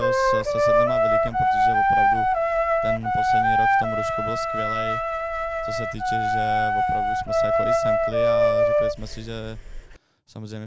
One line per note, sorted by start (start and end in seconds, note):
0.00 0.43 C5
0.45 0.86 D5
0.86 1.29 E5
1.32 1.74 F#5
1.74 2.14 G5
2.14 2.34 F#5
2.34 2.98 E5
3.03 3.43 F#5
3.43 3.82 G5
3.82 5.95 E5
5.97 7.25 F#5
7.26 8.11 E5
8.11 8.96 D5